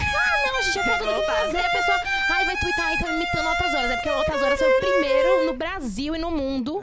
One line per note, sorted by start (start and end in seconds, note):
0.00 0.50 G#5
0.53 0.76 G5
0.76 1.02 F5
1.03 1.54 D#5
1.54 2.04 F5
2.04 2.53 G5
2.53 3.04 G#5
3.06 4.04 F5
4.04 4.29 D#5
4.32 4.57 C#5
4.57 4.81 C5
4.81 5.06 C#5
5.06 5.56 C5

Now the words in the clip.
Ah, não, a gente já falou tudo o que fazer. A pessoa, ai, vai twittar tá imitando Altas Horas. É porque Altas Horas foi o primeiro no Brasil e no mundo.